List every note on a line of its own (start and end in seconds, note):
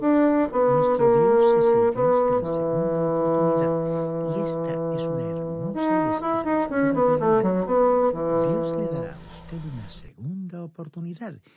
0.00 0.48 D4
0.52 0.98 B3
0.98 1.93 A#3
1.94 2.41 B3
2.41 5.74 E3
5.74 6.21 D#4
6.21 6.44 E4
6.44 6.68 D#4
6.69 6.93 C#4
6.94 7.17 B3
7.19 7.42 A3
7.42 7.66 F#3
7.66 8.12 B3
8.12 9.07 E3